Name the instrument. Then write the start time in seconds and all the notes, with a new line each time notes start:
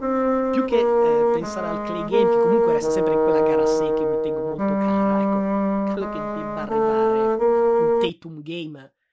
bassoon
0.00 C4
0.69 A#3
1.40 G#3
2.10 A#3
2.80 D#3
4.57 G3
5.99 G#3
6.68 A3
7.38 A#3